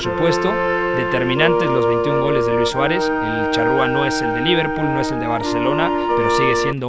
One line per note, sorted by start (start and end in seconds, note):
0.00 1.36 F3
0.00 2.70 F4
0.00 1.35 A4
0.00 1.35 C5
1.35 2.70 A#3
1.35 6.07 A#4
1.35 2.70 D5
2.70 4.72 D#3
2.70 5.40 D#4
2.70 5.07 G5
4.74 5.40 D#4
5.09 5.38 G#5
5.38 6.07 D4
5.38 6.73 F4
5.38 6.73 A#5
6.07 6.73 A#3
6.07 6.73 D5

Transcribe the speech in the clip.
supuesto. Determinantes los 21 goles de Luis Suárez. El Charrúa no es el de Liverpool, no es el de Barcelona, pero sigue siendo